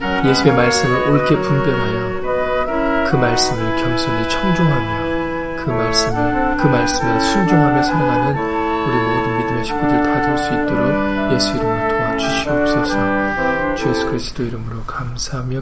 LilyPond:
<<
  \new Staff \with { instrumentName = "flute" } { \time 4/4 \tempo 4 = 135 fis''4 f''4 dis''4 cis''4~ | cis''4 dis''4 e''4 fis''4 | gis''1~ | gis''8. e''4 fis''4 g''4~ g''16~ |
g''8. fis''4 gis''4 a''4~ a''16~ | a''4.~ a''16 fis''2~ fis''16 | d''4 e''2. | d''4 b'4 c''4 a'4 | }
  \new Staff \with { instrumentName = "oboe" } { \time 4/4 ais'8 b'8 cis''4. b'8 ais'4~ | ais'4 b'4 ais'4 b'4~ | b'1~ | b'8. cis''4 a'4 b'4 a'16~ |
a'4.~ a'16 b'4 cis''4~ cis''16~ | cis''4.~ cis''16 a'2~ a'16 | b'2 a'4. g'8 | fis'4 g'2. | }
  \new Staff \with { instrumentName = "clarinet" } { \time 4/4 cis'4. fis'2~ fis'8~ | fis'2 e'4 fis'4 | e'1~ | e'4.~ e'16 d'2 e'16~ |
e'8. d'2 e'4~ e'16~ | e'4.~ e'16 d'2~ d'16~ | d'2. cis'4 | d'2 c'8 d'8 e'4 | }
  \new Staff \with { instrumentName = "bassoon" } { \time 4/4 fis8 gis8 ais4 b4 fis4~ | fis4 b4 cis'4 dis'4 | e'2~ e'8. e4~ e16~ | e8. a4 d'8 c'8 b4 cis'16~ |
cis'8. d'4 b4 a4~ a16~ | a2 d'4 d4 | g2 a4 a,4 | d4 g4 e4 c4 | }
>>